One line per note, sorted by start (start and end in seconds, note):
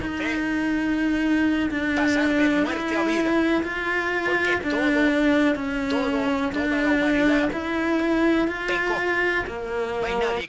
0.00 1.69 D#4
1.70 2.66 D4
2.66 3.63 E4
3.63 4.60 F4
4.63 5.55 D4
5.55 6.52 C#4
6.52 7.49 D4
7.52 8.48 E4
8.48 9.44 F4
9.47 10.41 A#3